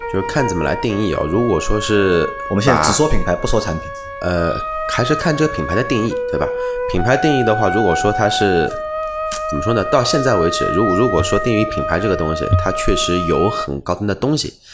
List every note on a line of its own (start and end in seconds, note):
0.00 0.87 A#4
0.88 4.35 C#5
4.35 5.21 D#5
5.21 6.08 C#5
6.09 6.95 B4
6.95 8.68 F#5
8.68 13.68 D#5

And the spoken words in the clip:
就是看怎么来定义啊。如果说是我们现在只说品牌，不说产品。呃，还是看这个品牌的定义，对吧？品牌定义的话，如果说它是怎么说呢？到现在为止，如果如果说定义品牌这个东西，它确实有很高端的东西，